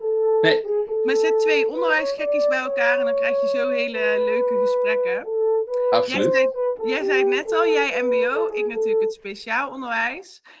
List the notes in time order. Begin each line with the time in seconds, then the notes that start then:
0.00 A4
0.64 G#4
0.87 A4
1.73 B4
1.95 C#5
2.17 D5
2.62 C#5
3.92 B4
5.23 A4
5.67 B4
6.12 C5
6.54 B4
6.78 A4
6.98 G4
7.45 A4
7.91 B4
8.32 A4
8.50 G#4
8.73 A4